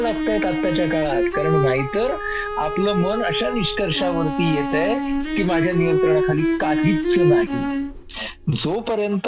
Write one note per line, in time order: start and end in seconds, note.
0.00 1.09 D#4
1.10 1.32 F4
1.32 1.75 G4
1.77 3.95 G#4
3.95 5.24 C#4
5.24 5.46 D#4
5.49 5.71 E4
5.72 6.37 F#4
6.38 6.60 E4
6.61 7.04 D#4
7.04 7.46 F4
7.46 7.90 C#4